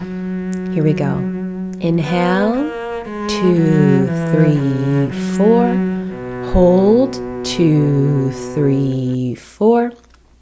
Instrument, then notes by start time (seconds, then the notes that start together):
cello
0.00 F#3
2.03 B3
2.55 A#3
3.05 G#3
3.57 F#3
4.05 E3
4.58 C#3
5.09 F#3
6.10 B2